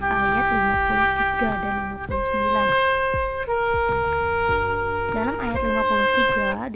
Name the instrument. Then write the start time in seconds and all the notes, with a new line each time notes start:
oboe
0.00 G4
2.09 C5
3.47 A#4
5.54 C5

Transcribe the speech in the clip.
ayat 53 dan 59. Dalam ayat 53